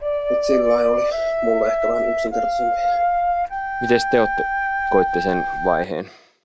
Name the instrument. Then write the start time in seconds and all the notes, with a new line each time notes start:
flute
0.00 D5
1.11 E5
2.30 F5
3.49 G5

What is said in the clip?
et sillä oli mulle ehkä vähän yksinkertaisempi. Miten te olette, koitte sen vaiheen?